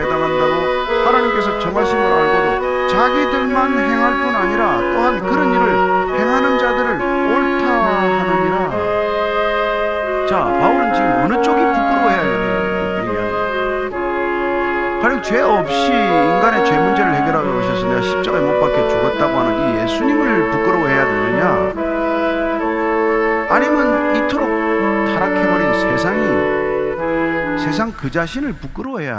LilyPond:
<<
  \new Staff \with { instrumentName = "flute" } { \time 4/4 \tempo 4 = 69 dis''4 e''4 fis''4 gis''4~ | gis''2 ais''4 gis''4~ | gis''4 ais''4 dis''2 | f''4 fis''8 f''8 dis''2 |
cis''4. dis''8 f''4 fis''4 | cis''4 d''4 e''4 cis''4~ | cis''8 d''8 e''4 cis''4 d''4 | cis''4 d''4 b'2 | }
  \new Staff \with { instrumentName = "oboe" } { \time 4/4 b'2 cis''4 dis''4 | cis''4. b'8 ais'4 dis''4 | cis''2 c''2 | gis'4 cis''2 c''4 |
gis'2 cis''2 | b'8 ais'8 b'2 a'4~ | a'4 b'4 a'4. gis'8 | a'2. gis'4 | }
  \new Staff \with { instrumentName = "clarinet" } { \time 4/4 fis'4 gis'4 fis'2~ | fis'4 f'4 fis'2 | f'4 fis'4 gis'4. fis'8 | f'8 dis'8 cis'4 ais'4 gis'8 fis'8 |
f'4. fis'8 gis'4 cis'4 | fis'2 e'2 | fis'4 e'2 d'4 | e'4 d'8 e'8 fis'4 e'8 d'8 | }
  \new Staff \with { instrumentName = "bassoon" } { \time 4/4 b4 ais8 gis8 ais4 b4 | cis'4 cis4 fis4 b4 | cis'4 fis4 gis2 | cis'8 c'8 ais8 gis8 fis4 gis4 |
cis2 cis'8 b8 ais8 gis8 | fis4 b8 a8 gis4 a4 | gis8 fis8 gis4 a4 b4 | a8 g8 fis4 d4 e4 | }
>>